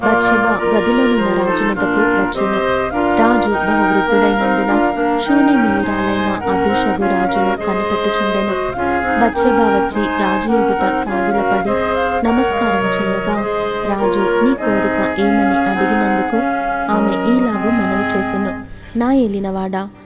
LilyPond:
<<
  \new Staff \with { instrumentName = "flute" } { \time 4/4 \tempo 4 = 103 d''2 c''4 ais'4 | dis''4 f''4 g''4 f''4~ | f''4 g''4 gis''4 fis''4 | f''4 dis''2 f''4 |
g''4 gis''4 fis''4 f''4 | dis''8 f''8 fis''8 f''8 dis''2 | cis''4 dis''4 f''4 fis''4 | f''4 dis''2. | }
  \new Staff \with { instrumentName = "oboe" } { \time 4/4 f'4 ais'4. a'8 f'4 | c''4 ais'2.~ | ais'2 c''4 ais'4 | gis'8 ais'8 c''2 gis'4 |
ais'4 c''4 ais'4 gis'8 ais'8 | c''4 cis''2 c''4 | ais'4 gis'2.~ | gis'4 ais'4 gis'2 | }
  \new Staff \with { instrumentName = "clarinet" } { \time 4/4 ais4 f'4. dis'8 d'4 | g'4 f'4 dis'4 d'8 dis'8 | f'8 d'8 dis'2 cis'8 dis'8 | f'8 fis'8 gis'4. fis'8 f'8 dis'8 |
cis'4 dis'4 cis'8 dis'8 f'8 fis'8 | gis'4 ais'2 gis'4 | f'4 dis'4 cis'4 dis'4 | cis'2 c'2 | }
  \new Staff \with { instrumentName = "bassoon" } { \time 4/4 ais,4 ais4 f4 ais,4 | c'4 d'4 dis'4 ais8 c'8 | d'8 ais8 dis'8 cis'8 gis4 ais8 c'8 | cis'4 gis2 cis'8 c'8 |
ais4 gis4 ais8 c'8 cis'4 | c'4 ais8 gis8 fis4 gis4 | ais4 c'4 cis'4 c'4 | cis'4 fis4 gis2 | }
>>